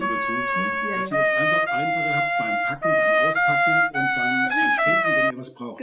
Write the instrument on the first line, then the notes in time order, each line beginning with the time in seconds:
trumpet
0.00 C#5
1.11 D#5
1.66 F5
2.81 D#5
3.34 F5
3.93 F#5
4.50 G#5
4.77 E5
5.04 D#5